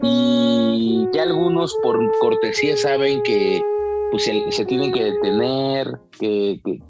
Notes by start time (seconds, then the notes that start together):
0.00 C#4
0.86 F#4
1.71 A4
2.55 G#4
4.65 F#4
5.07 G#4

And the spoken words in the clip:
Y ya algunos por cortesía saben que pues se, tienen que detener, que,